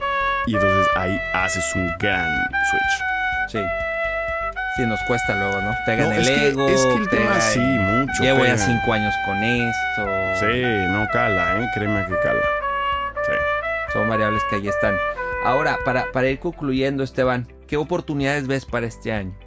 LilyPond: \new Staff \with { instrumentName = "trumpet" } { \time 4/4 \tempo 4 = 119 cis''4 d''4 e''2 | fis''4 g''4 fis''4 e''4~ | e''4 fis''2.~ | fis''4 cis''4 d''4 e''4 |
fis''4 g''2 fis''4 | e''4 fis''4 e''4 fis''8 e''8 | d''4 cis''4 d''4 e''8 d''8 | cis''4 d''4 b'2 | }